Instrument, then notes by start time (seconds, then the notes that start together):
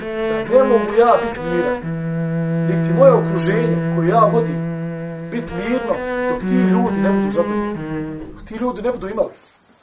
cello
0.00 A3
0.46 G#3
0.89 A#3
1.36 B3
1.82 E3
5.48 A#3
5.94 B3
6.41 F#3
6.87 G3
7.31 G#3
7.74 D#3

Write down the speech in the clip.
da ne mogu ja biti miran, niti moje okruženje koje ja vodim, biti mirno dok ti ljudi ne budu zadovoljni. Dok ti ljudi ne budu imali.